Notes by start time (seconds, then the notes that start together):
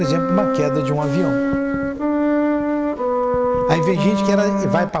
0.00 C4
0.96 C#4
1.99 D4
2.96 B3
3.94 G3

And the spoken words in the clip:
exemplo, uma queda de um avião. Aí vem gente que era, vai para